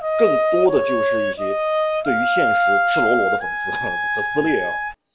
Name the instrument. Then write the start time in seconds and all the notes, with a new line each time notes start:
clarinet
0.00 D#5
0.67 C#5
1.36 D#5
2.03 F5
3.39 G#5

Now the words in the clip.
更多的就是一些对于现实赤裸裸的讽刺和撕裂啊，